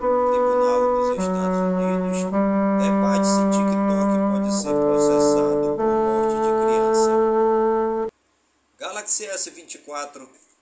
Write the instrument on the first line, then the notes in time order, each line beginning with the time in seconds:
bassoon
0.00 B3
1.16 F#3
2.31 G3
4.64 D3
5.76 A3